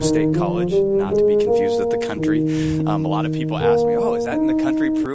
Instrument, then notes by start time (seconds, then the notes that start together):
tuba
0.00 D#3
0.34 F3
0.70 G3
1.10 G#3
1.46 A#3
2.15 D#3
3.60 A#3
4.32 D#4